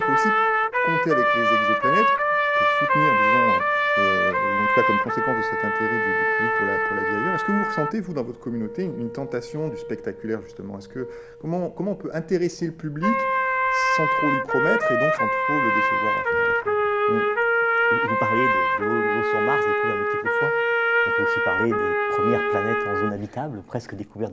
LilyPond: \new Staff \with { instrumentName = "trumpet" } { \time 4/4 \tempo 4 = 83 a'4 b'8 d''4 cis''8 d''4 | c''4 d''4 c''4 a'4~ | a'2. ais'4~ | ais'1~ |
ais'2 c''2 | ais'8 dis''8 c''4. ais'8 gis'4 | ais'4 c''4 gis'2 | ais'2 gis'2 | }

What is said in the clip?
il faut aussi compter avec les exoplanètes pour soutenir, disons, euh, ou en tout cas comme conséquence de cet intérêt du, public pour la, pour la vie ailleurs, est-ce que vous ressentez, vous, dans votre communauté, une, tentation du spectaculaire, justement? Est-ce que, comment, comment on peut intéresser le public sans trop lui promettre et donc sans trop le décevoir à, la fin? Hmm. Vous parliez de, de l'eau sur Mars, découverte multiples fois. On peut aussi parler des premières planètes en zone habitable, presque découvertes